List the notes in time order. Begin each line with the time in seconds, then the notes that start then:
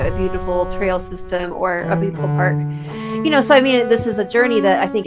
0.00 F#3
1.81 E3
2.17 D3
2.91 A3
3.61 B3
4.32 C#4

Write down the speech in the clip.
a beautiful trail system or a beautiful park you know so i mean this is a journey that i think